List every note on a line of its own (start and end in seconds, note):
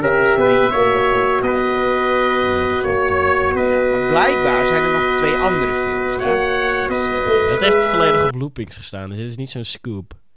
0.00 0.35 C#4
0.00 0.71 G4
0.00 0.37 A#4
0.00 1.42 E5
0.37 0.72 B3
0.37 0.71 B4
0.71 1.41 A#3
0.71 7.61 F#4
0.71 1.41 C#5
1.41 2.83 B3
1.41 2.87 B4
1.41 2.82 D#5
2.82 3.54 A#3
2.82 3.53 C#5
2.82 3.55 C#5
3.54 6.19 B3
3.54 6.19 B4
3.54 6.19 D#5
6.19 6.88 A#3
6.19 6.90 C#5
6.19 6.89 F#5
6.88 7.24 B3
6.88 8.31 B4
6.88 7.60 D#5
7.26 7.59 A3
7.59 8.30 G#3
7.59 8.31 G#4
7.59 8.31 E5